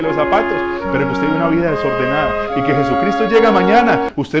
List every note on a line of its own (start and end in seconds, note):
0.00 0.82 C#3
0.00 0.82 F4
0.00 0.80 G#4
0.00 1.65 C#5
0.80 1.65 F#3
0.80 1.64 C#4
0.80 1.62 A#4
1.65 2.48 G#3
1.65 3.30 G#4
1.65 2.48 C5
1.65 2.47 D#5
2.47 3.31 C#4
2.47 4.09 C#5
2.47 3.29 F5
3.30 4.09 A#3
3.30 4.09 C#4
3.30 4.09 F#5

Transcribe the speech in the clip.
los zapatos, pero que usted vive una vida desordenada y que Jesucristo llega mañana, usted